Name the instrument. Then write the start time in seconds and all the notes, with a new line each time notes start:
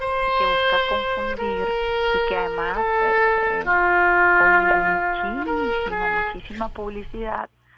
oboe
0.00 C5
1.37 A#4
2.75 A4
3.64 F4
5.45 A#4
5.90 G#4